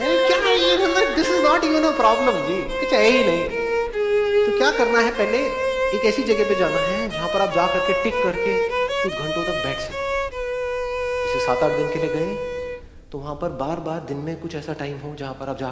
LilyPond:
\new Staff \with { instrumentName = "violin" } { \time 4/4 \tempo 4 = 150 c''4 ais'8 c''8 cis''4 c''4 | cis''2~ cis''8. c''4~ c''16~ | c''8. ais'4 gis'2 ais'16~ | ais'8. c''2. cis''16~ |
cis''4.~ cis''16 dis''4 cis''4~ cis''16~ | cis''16 b'8 ais'4 b'8 cis''8 dis''4~ dis''16~ | dis''8. cis''4 b'2~ b'16~ | b'1 | }